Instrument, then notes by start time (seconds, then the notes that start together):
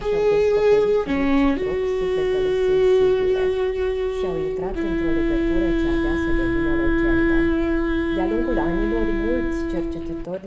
viola
0.01 G#4
1.06 C#4
1.56 F#4
4.75 E4